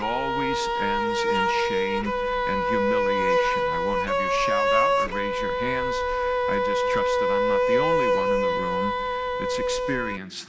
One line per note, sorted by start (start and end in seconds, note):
0.00 2.03 A#4
2.04 4.07 B4
4.07 5.08 C#5
5.11 10.17 B4